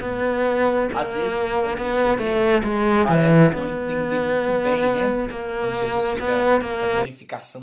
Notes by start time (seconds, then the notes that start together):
0.00 B3
0.92 A#3
1.77 B3
2.18 A3
2.63 G#3
3.08 E3
3.53 B3
5.29 A#3
6.20 B3
6.61 A#3